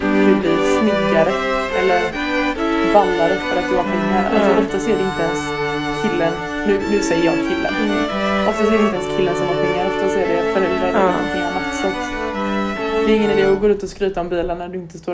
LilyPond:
<<
  \new Staff \with { instrumentName = "violin" } { \time 4/4 \tempo 4 = 141 g'4 d''2 e''4 | fis''4 g''4 e''4 fis''4~ | fis''4 e''2 fis''4~ | fis''1 |
a''4. g''4 fis''8 e''4~ | e''4 d''2. | e''2 fis''2~ | fis''4 e''2 fis''4 | }
  \new Staff \with { instrumentName = "violin" } { \time 4/4 d'4 g'4 b'4 c''4~ | c''4 b'4 a'2 | b'2 a'2~ | a'1~ |
a'2 d''2 | cis''4 a'2.~ | a'1 | b'2 a'2 | }
  \new Staff \with { instrumentName = "viola" } { \time 4/4 b4 d'4 g'2 | a'4 d'4 e'4 d'4~ | d'2 cis'4 d'4~ | d'1 |
e'2 d'4 b'4 | a'8 g'8 fis'2. | cis'2 d'2~ | d'2 cis'4 a4 | }
  \new Staff \with { instrumentName = "cello" } { \time 4/4 g4 b4 g4 c'4 | a4 b4 cis'4 d'4 | b4 g4 a4 d4~ | d2. d'4 |
cis'2 b8 a8 g4 | a4 d2 d'4 | a2 d'4 cis'4 | b8 a8 g4 a4 d4 | }
>>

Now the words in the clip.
du blir snyggare eller ballare för att du har pengar. Alltså Ja. oftast är det inte ens killen, nu, nu säger jag killen, Mm. oftast är det inte ens killen som har pengar, oftast är det föräldrar Ja. eller någonting annat. Så att det är ingen idé att gå ut och skryta om bilar när du inte står